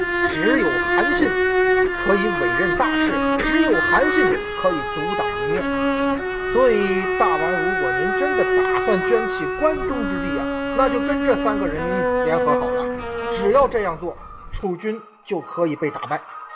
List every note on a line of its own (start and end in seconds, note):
0.00 0.31 F4
0.33 0.58 D#4
0.58 1.19 F4
1.24 1.86 F#4
1.86 2.79 F4
2.80 3.09 D#4
3.09 3.40 C#4
3.42 3.72 D#4
3.72 4.00 F4
4.00 4.31 F#4
4.34 5.58 G#4
5.58 6.17 C#4
6.17 9.88 F#4
9.89 11.75 C#4
11.76 12.99 B3
12.99 13.61 A#3